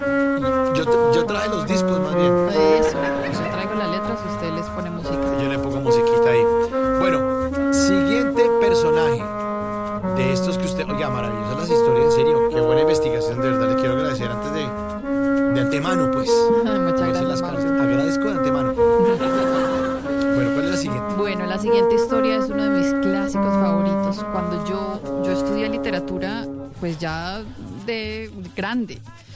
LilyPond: \new Staff \with { instrumentName = "bassoon" } { \time 4/4 \tempo 4 = 72 cis'8 c'8 ais8 gis8 fis8 f8 dis8 cis8 | gis2 cis4 ais4 | c'4 cis'4 ais4 gis4 | fis4 gis4 ais4 dis4 |
c'4 gis4 cis'4 c'8 ais8 | c'4 cis'4 c'8 ais8 c'4 | cis'4 gis4 ais8 c'8 cis'4 | g4 gis4 cis2 | }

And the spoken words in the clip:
Y yo, yo traje los discos más bien. Eso. Yo traigo las letras y usted les pone música. Yo le pongo musiquita ahí. Bueno, siguiente personaje de estos que usted, oiga, maravillosas las historias, en serio, qué buena investigación, de verdad, le quiero agradecer antes de, de antemano, pues. Muchas gracias, Mauro. Agradezco de antemano. bueno, ¿cuál es la siguiente? Bueno, la siguiente historia es uno de mis clásicos favoritos. Cuando yo, yo estudié literatura, pues ya de grande.